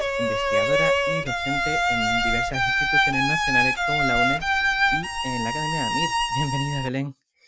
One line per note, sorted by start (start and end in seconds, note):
0.00 1.25 C#5
1.26 2.51 F5
2.53 3.12 G5
3.12 3.75 G#5
3.76 4.38 F5
4.41 5.02 G5
5.02 6.89 A#5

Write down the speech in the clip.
investigadora y docente en diversas instituciones nacionales como la UNED y en la Academia de AMIR. Bienvenida, Belén.